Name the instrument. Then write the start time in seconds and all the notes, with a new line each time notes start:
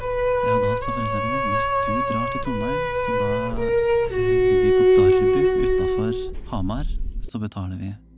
viola
0.00 B4
0.81 C#5
2.43 B4
3.56 A#4
4.10 F#4